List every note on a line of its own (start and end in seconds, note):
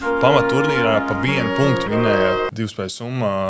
0.00 0.92 A#3
0.00 1.89 C#4
0.00 1.26 F4
0.00 1.26 A#4
0.92 1.24 G#3
1.25 1.57 F#3
1.25 1.89 A#4
1.25 1.89 C#5
1.61 1.87 F3
1.87 2.49 D#3
1.87 2.49 F#4
1.87 2.49 C5
1.87 2.49 D#5